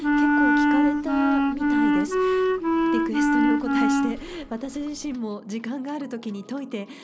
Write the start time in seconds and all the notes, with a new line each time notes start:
0.00 D4
1.03 C#4
1.55 D4
2.07 F#4
2.59 E4
3.10 D4
3.61 C#4